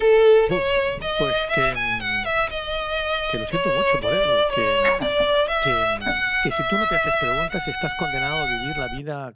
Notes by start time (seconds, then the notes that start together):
0.00 A4
0.49 C#5
1.01 D#5
1.49 E5
1.75 G#5
2.00 F#5
2.24 E5
2.50 D#5
3.51 C#5
4.02 D5
4.50 C#5
5.01 D5
5.48 E5
6.00 F#5
6.50 E5
7.49 F#5